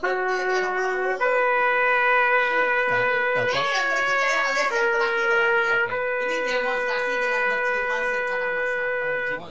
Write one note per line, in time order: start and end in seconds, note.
0.02 1.19 F#4
1.19 3.52 B4
3.52 4.70 C#5
4.71 5.88 A#4
5.90 9.40 B4